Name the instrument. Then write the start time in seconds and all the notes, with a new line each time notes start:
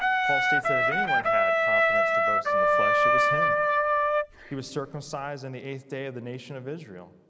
trumpet
0.00 F#5
0.63 E5
0.91 F#5
1.07 G5
1.24 E5
2.45 D5